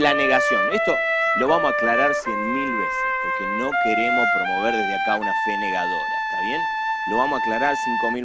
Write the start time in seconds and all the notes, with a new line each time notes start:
0.00 D5
0.70 E5
1.47 D5
2.25 C5
3.71 F5
4.44 G5
5.21 A5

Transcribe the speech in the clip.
la negación. Esto lo vamos a aclarar cien mil veces, porque no queremos promover desde acá una fe negadora, ¿está bien? Lo vamos a aclarar cinco mil